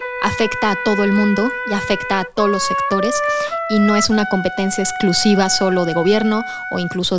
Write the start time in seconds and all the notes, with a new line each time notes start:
0.00 B4
2.36 C#5
2.90 D5
3.50 E5
4.09 F#5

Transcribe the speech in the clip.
afecta a todo el mundo y afecta a todos los sectores y no es una competencia exclusiva solo de gobierno o incluso